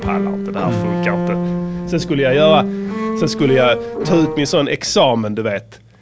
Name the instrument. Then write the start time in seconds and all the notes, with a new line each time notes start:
double bass
0.00 G3
0.61 F3
2.32 G3
2.89 A3
3.45 A#3
4.03 D#3